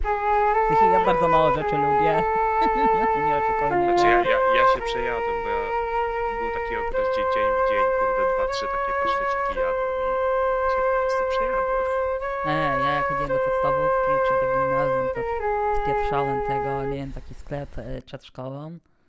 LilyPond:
\new Staff \with { instrumentName = "flute" } { \time 4/4 \tempo 4 = 113 gis'4 a'4 b'4 gis'4 | a'2. f'4 | c''4 ais'2.~ | ais'4 c''2. |
cis''2 c''2~ | c''2. cis''4~ | cis''4 c''2.~ | c''8 ais'8 gis'2. | }